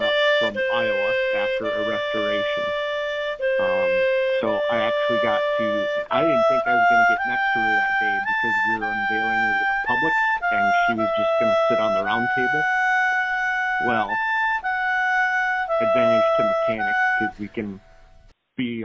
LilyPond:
\new Staff \with { instrumentName = "clarinet" } { \time 4/4 \tempo 4 = 111 d''4 c''2 d''4~ | d''2~ d''16 c''4.~ c''16~ | c''16 d''2. e''8.~ | e''16 f''4 g''2 a''8.~ |
a''16 g''2 a''4 f''8.~ | f''16 e''2 fis''4.~ fis''16~ | fis''2 a''4 fis''4~ | fis''4 e''2 fis''4 | }